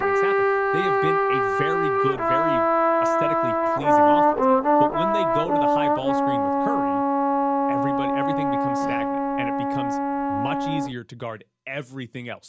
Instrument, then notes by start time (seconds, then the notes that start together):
trombone
0.00 G4
2.18 E4
3.82 D4
4.38 C4
4.62 D4
4.92 E4
5.47 D4
6.01 C#4